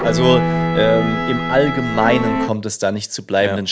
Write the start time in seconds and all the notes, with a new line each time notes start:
0.00 E3 B3 G#4 E5
1.97 A3 C4 A4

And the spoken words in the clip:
Also ähm, im Allgemeinen kommt es da nicht zu bleibenden Ja.